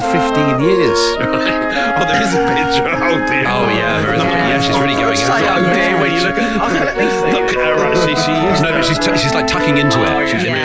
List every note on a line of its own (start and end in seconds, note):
0.00 0.59 A3
0.00 0.59 C4
0.00 0.57 C5
0.00 0.29 F5
0.30 0.59 D#5
0.57 1.16 A#3
0.57 1.17 F4
0.57 1.44 A#4
0.57 1.15 C#5
1.15 1.73 C4
1.15 1.71 D#4
1.15 1.72 D#5
1.45 2.30 G#4
1.71 2.87 C#4
1.71 2.30 C#4
1.71 2.31 F5
2.30 2.88 A#3
2.30 2.87 A#4
2.30 2.87 F#5
2.87 3.46 C4
2.87 3.47 D#4
2.87 3.47 G#4
2.87 4.02 G#5
3.47 4.05 G#3
3.47 6.92 G#4
3.47 4.03 C5
4.03 6.94 C#4
4.03 7.49 C#5
4.03 6.92 F5
6.92 7.51 A#3
6.92 8.07 F#4
6.92 7.50 F#5
7.51 7.78 B3
7.51 8.38 B4
7.51 8.09 D#5
7.78 8.07 A3
8.08 8.37 G#3
8.08 8.68 B3
8.08 10.40 E5
8.38 8.67 F#3
8.38 8.66 A4
8.67 8.96 G#3
8.67 8.94 E4
8.67 8.95 B4
8.94 9.22 E3
8.94 9.23 D4
8.94 9.22 G#4
9.22 9.50 A3
9.22 9.52 C4
9.22 10.37 A4
9.52 9.80 B3
9.52 9.81 D4
9.80 10.38 C4
9.80 10.40 E4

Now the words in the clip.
15 years. Right? Oh, there is a picture. Oh, dear. Oh, yeah. There is no, yeah, she's really going. Say, oh, dear, yeah. when you look at. Oh, let me see. Look, uh, right, she, she used No, to, but she's, t- she's like tucking into oh, it. Yeah. She's yeah.